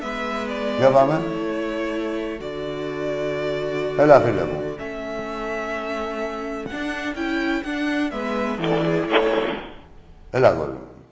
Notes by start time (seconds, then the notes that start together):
0.00 G#3 B3 B4 E5
0.48 D5
0.96 A3 E4 A4 C#5
2.38 D3 F#4 D5
4.76 A3 C#4 E5
6.65 D4 F#5
6.72 D4
7.14 C#4 E4 G5
7.63 D4 F#5
8.10 G#3 B3 B4 E5
8.58 E3 E4 A4 D5
8.84 G#4
9.05 A3 A4 C#5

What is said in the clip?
Για πάμε. Έλα, φίλε μου. Έλα, γόλο.